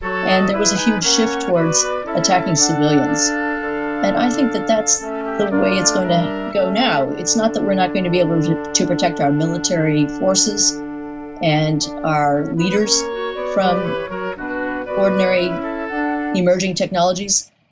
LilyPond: <<
  \new Staff \with { instrumentName = "flute" } { \time 4/4 \tempo 4 = 117 cis''8 dis''8 e''8 gis''8 fis''4 d''4 | e''4 fis''4 f''2~ | f''4.~ f''16 e''4 d''4 e''16~ | e''4.~ e''16 fis''2~ fis''16~ |
fis''1~ | fis''1~ | fis''2 d''4 cis''4 | b'4 d''4 e''4 fis''4 | }
  \new Staff \with { instrumentName = "oboe" } { \time 4/4 a'4 b'4 cis''4 b'4 | a'1~ | a'2~ a'16 g'8 f'4 ais'16~ | ais'8. a'2.~ a'16~ |
a'1~ | a'1~ | a'8 b'8 cis''4. b'4 ais'8 | fis'4 b'4. a'4. | }
  \new Staff \with { instrumentName = "clarinet" } { \time 4/4 fis'4 e'8 dis'8 cis'4 fis'4 | e'4 d'2.~ | d'4.~ d'16 cis'4 d'4~ d'16~ | d'8. cis'4 d'2~ d'16~ |
d'1~ | d'1~ | d'4 cis'8 fis'4 g'4 fis'8 | d'4 fis'4 e'4 d'4 | }
  \new Staff \with { instrumentName = "bassoon" } { \time 4/4 fis4 gis4 ais4 b4 | cis'4 d'2 d4~ | d4.~ d16 a4 ais8 a8 g16~ | g8. a4 d2~ d16~ |
d1~ | d2. d'4 | cis'8 b8 ais4 b8 g8 e8 fis8 | b,4 b4 cis'4 d'4 | }
>>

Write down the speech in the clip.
and there was a huge shift towards attacking civilians. And I think that that's the way it's going to go now. It's not that we're not going to be able to, to protect our military forces and our leaders from ordinary emerging technologies,